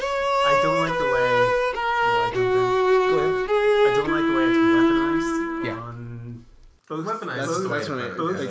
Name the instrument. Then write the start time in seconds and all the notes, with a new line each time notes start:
violin
0.00 C#5
0.87 B4
1.74 A#4
2.34 F#4
3.47 G#4
4.06 E4